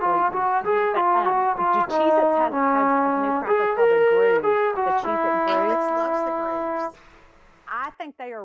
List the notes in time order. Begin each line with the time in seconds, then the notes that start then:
0.00 F4
0.32 F#4
0.64 G#4
0.95 F4
1.24 F#4
1.56 F4
1.89 D#4
2.51 C#4
3.47 G#4
3.76 A#4
4.42 G#4
4.76 F#4
5.04 E4